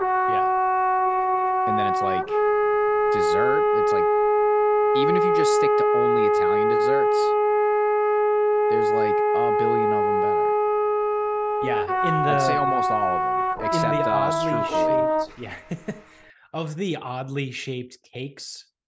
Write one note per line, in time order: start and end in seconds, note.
0.00 2.26 F#4
2.26 11.87 G#4
11.87 13.57 F#4
13.59 14.71 E4
14.71 15.27 D#4